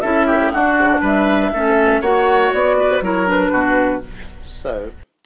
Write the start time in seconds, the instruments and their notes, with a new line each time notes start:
0.00 bassoon C#4, clarinet E4, oboe A4, flute E5
0.26 oboe G4
0.51 clarinet D4, bassoon D4, oboe F#4, flute F#5
1.00 bassoon G3, oboe B4, flute E5
1.53 bassoon A3, clarinet C#4, oboe A4
2.01 bassoon A#3, clarinet F#4, oboe C#5, flute F#5
2.53 bassoon B3, flute D5
2.78 oboe B4
3.01 bassoon F#3, clarinet E4, oboe A#4, flute C#5
3.26 clarinet D4, flute B4
3.51 bassoon B2, oboe F#4